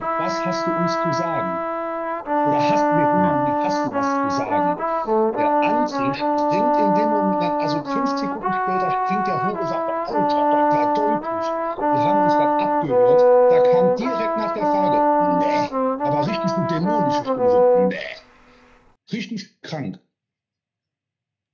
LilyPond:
\new Staff \with { instrumentName = "trombone" } { \time 4/4 \tempo 4 = 107 e'1 | d'2. cis'4 | d'8 e'8 a8 d'4 cis'8 d'4~ | d'2 cis'4 fis'4~ |
fis'4 e'4 d'2 | e'4 d'2 b4~ | b4 e'4 d'2 | c'8 d'8 e'4 d'8. c'16 b4 | }